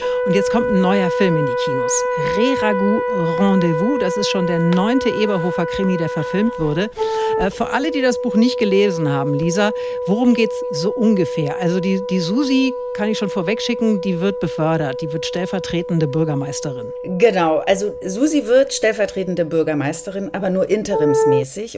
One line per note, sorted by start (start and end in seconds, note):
0.00 6.94 B4
6.96 7.50 A4
7.50 20.90 B4
20.90 21.43 A4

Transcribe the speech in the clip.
Und jetzt kommt ein neuer Film in die Kinos. Re-Ragout Rendezvous. Das ist schon der neunte Eberhofer Krimi, der verfilmt wurde. Äh, für alle, die das Buch nicht gelesen haben, Lisa, worum geht's so ungefähr? Also die, die Susi kann ich schon vorwegschicken, die wird befördert, die wird stellvertretende Bürgermeisterin. Genau, also Susi wird stellvertretende Bürgermeisterin, aber nur interimsmäßig.